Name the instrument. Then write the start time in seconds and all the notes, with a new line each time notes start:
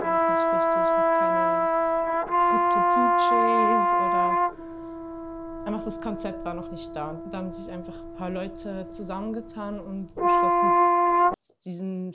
trombone
0.00 E4
2.27 F4
4.51 E4
10.18 F4